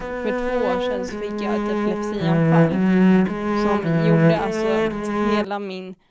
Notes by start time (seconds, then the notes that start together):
0.00 B3
1.10 G#3
2.20 E3
2.71 F#3
3.28 G#3
3.83 E3
4.36 A3
4.91 G#3